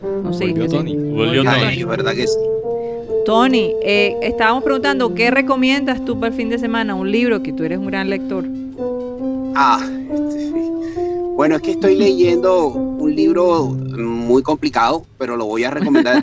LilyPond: \new Staff \with { instrumentName = "tuba" } { \time 4/4 \tempo 4 = 137 g8 f8 e4 d4 c4 | f8 g8 a4 ais4 a8 g8 | a4 ais4. a8 g8 f8 | c'1~ |
c'1 | b4 c'2 d'4 | e'4 f'4. e'8 d'8 c'8 | b4 c'4 g4 c4 | }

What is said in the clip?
No sé volvió qué sería. Tony. Volvió Volvió Tony. Ay, verdad que sí. Tony, eh, estábamos preguntando, ¿qué recomiendas tú para el fin de semana? Un libro, que tú eres un gran lector. Ah, este, sí. bueno, es que estoy leyendo un libro muy complicado, pero lo voy a recomendar de